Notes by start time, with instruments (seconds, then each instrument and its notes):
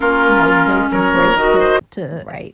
0.00 bassoon A#3, clarinet C#4, oboe F4, flute A#4
0.66 bassoon G#3
0.91 bassoon F#3, oboe A#4, flute C#5
1.12 bassoon F3
1.35 bassoon D#3, clarinet F#4, flute D#5
1.59 oboe C5